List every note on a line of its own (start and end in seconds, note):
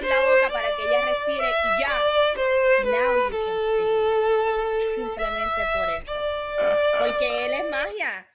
0.02 0.49 C5
0.49 1.39 D5
1.39 1.86 E5
1.87 2.35 D5
2.36 2.83 C5
2.83 3.30 B4
3.31 5.18 A4
5.18 6.00 E5
6.06 7.92 D5